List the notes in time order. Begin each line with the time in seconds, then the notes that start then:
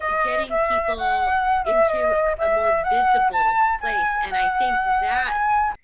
0.00 D#5
0.49 E5
0.97 F#5
1.65 E5
1.88 D#5
2.38 E5
2.83 F#5
3.32 A5
3.80 G#5
4.29 F#5
5.26 G#5